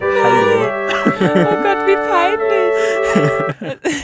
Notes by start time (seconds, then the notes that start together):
0.00 G3 G4 B4 D5
0.58 C#5 E5
1.15 D4 A4 D5
1.21 F#5
2.35 A3 C#5 E5
2.94 G4